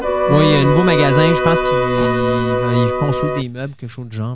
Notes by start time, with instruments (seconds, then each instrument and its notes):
0.00 bassoon B3, clarinet F#4, oboe B4, flute D5
0.58 flute D#5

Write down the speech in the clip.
Oui, il y a un nouveau magasin. Je pense qu'ils ils, ils construisent des meubles, quelque chose de genre.